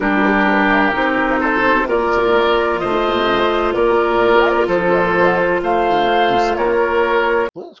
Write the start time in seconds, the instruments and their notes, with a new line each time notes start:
0.00 bassoon G3, clarinet D4, oboe G4, flute A#4
0.92 bassoon C4, clarinet D#4
1.40 oboe A4, flute C5
1.86 bassoon A#3, clarinet F4, oboe A#4, flute D5
2.78 bassoon A3, oboe C5, flute D#5
3.73 bassoon A#3, oboe A#4, flute D5
4.67 bassoon F3, oboe A4, flute C5
5.62 bassoon A3, oboe C5, flute F5
6.56 bassoon A#3, oboe A#4, flute C#5